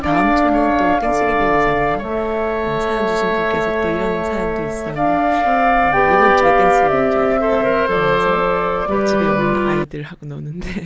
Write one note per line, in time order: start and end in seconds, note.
0.00 1.01 D4
0.00 5.90 A4
0.00 0.51 D5
0.00 2.01 F5
0.52 1.01 C#5
1.02 2.00 D3
1.02 1.98 D5
1.98 4.95 A3
1.98 4.93 C#5
1.98 4.95 E5
4.95 5.44 D4
4.95 7.40 D5
4.95 5.92 F5
5.44 5.92 C4
5.92 6.89 B3
5.92 7.40 G4
5.92 6.41 G5
6.42 6.88 F5
6.88 7.87 C4
6.88 7.87 E5
7.40 7.63 A4
7.40 8.88 C5
7.63 7.87 A#4
7.87 8.86 F3
7.87 8.86 A4
7.87 9.84 D5
8.87 9.84 G3
8.87 9.36 G4
8.87 9.84 B4
9.36 9.84 F4